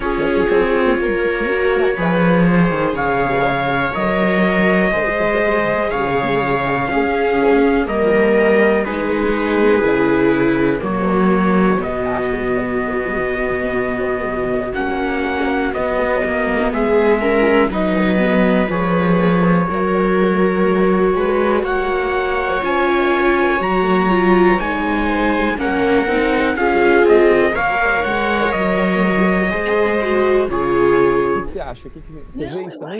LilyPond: <<
  \new Staff \with { instrumentName = "trumpet" } { \time 4/4 \tempo 4 = 61 cis''2. f''4 | dis''2 f''2 | dis''4 b'2 cis''4 | dis''2. fis''4 |
dis''4 e''4 dis''4 cis''4~ | cis''2 fis''4 gis''4 | ais''4 gis''4 fis''4 f''8 dis''8 | f''8 fis''8 dis''2 cis''4 | }
  \new Staff \with { instrumentName = "viola" } { \time 4/4 gis'4 ais'4 b'8 c''8 cis''4~ | cis''4 c''4 cis''4 gis'4 | ais'4 gis'2 fis'4~ | fis'1~ |
fis'4 gis'8 ais'8 b'2 | ais'4. b'8 cis''2~ | cis''4. c''8 ais'4 gis'4 | cis''2 c''4 gis'4 | }
  \new Staff \with { instrumentName = "viola" } { \time 4/4 f'4. fis'8 gis'2 | ais'4 gis'2 cis'4 | ais4 dis'4 e'4 ais4 | b2. cis'4 |
b4. cis'8 dis'8 b8 gis'4 | fis'2. f'4 | fis'8 f'8 dis'4 cis'8 dis'8 f'4 | ais'2 gis'8 fis'8 f'4 | }
  \new Staff \with { instrumentName = "cello" } { \time 4/4 cis'8 c'8 ais4 f8. dis16 cis4 | fis4 gis4 cis4 cis'4 | g4 gis4 cis4 fis4 | b,2. ais4 |
b8 ais8 gis4 fis4 f4 | fis4. gis8 ais4 cis'4 | fis4 gis4 ais8 c'8 cis'8 c'8 | ais8 gis8 fis4 gis4 cis4 | }
>>